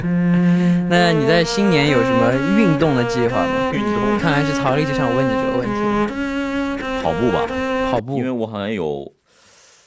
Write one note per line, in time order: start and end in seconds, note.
0.02 0.94 F3
0.94 1.40 A3
1.40 1.87 A#3
1.87 2.32 C4
2.32 2.79 C#4
2.83 3.29 A#3
3.29 3.74 C4
3.74 4.20 G#3
4.20 4.67 C#4
4.69 5.62 C4
5.64 6.08 G#3
6.08 6.79 C#4
6.81 7.04 C4
7.04 7.49 A#3
7.49 7.95 C4